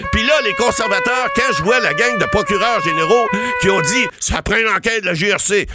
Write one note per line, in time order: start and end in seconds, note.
0.02 0.82 C#5
0.82 1.21 B4
1.21 1.62 C#5
1.66 2.45 D5
2.45 3.27 C#5
3.27 4.09 B4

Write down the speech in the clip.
Puis là, les conservateurs, quand je vois la gang de procureurs généraux qui ont dit, ça prend une enquête de la GRC.